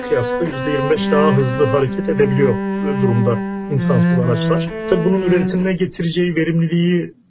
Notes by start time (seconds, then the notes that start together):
0.00 B3
0.51 C4
0.95 G3
1.40 C4
1.86 G3
3.77 F3
4.22 E3
4.69 A3
5.13 F#3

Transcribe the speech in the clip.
kıyasla %25 daha hızlı hareket edebiliyor e, durumda insansız araçlar. Tabii bunun üretimine getireceği verimliliği